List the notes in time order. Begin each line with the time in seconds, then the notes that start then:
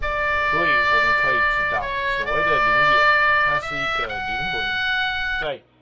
0.02 D5
1.81 C#5
2.25 D5
3.61 E5
4.08 F#5